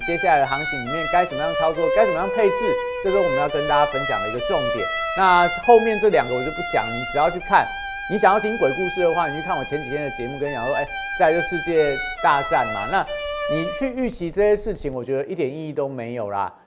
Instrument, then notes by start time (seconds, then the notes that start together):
violin
0.00 G5
0.45 F#5
0.85 E5
1.30 D5
1.75 C5
2.18 B4
3.05 C5
3.49 D5
3.91 E5
4.38 D5
4.78 E5
5.22 F5
5.63 G#5
6.11 F5
7.39 G5
10.44 A5
10.87 G5
11.74 F#5
12.16 E5
13.06 D5